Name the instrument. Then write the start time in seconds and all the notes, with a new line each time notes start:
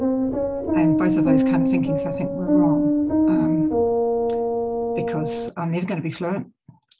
tuba
0.00 C4
0.32 C#4
0.67 D#4
1.24 C4
1.85 C#4
2.46 D4
3.09 D#4
3.70 A#3